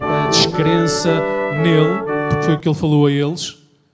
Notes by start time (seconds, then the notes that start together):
0.00 D3 A3 F#4 D5
0.24 E3 G4
0.51 F#3 D4 A4
1.03 G3 B4 E5
1.55 A3 C#4 A4
2.06 D3 F#4 D5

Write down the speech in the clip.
descrença nele, porque foi o que ele falou a eles,